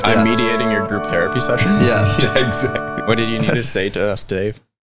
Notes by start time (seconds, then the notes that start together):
0.00 A3 E4 C#5
0.87 D3 F#4 D5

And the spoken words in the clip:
I'm Yeah. mediating your group therapy session. Yeah. yeah, exactly. What did you need to say to us, Dave?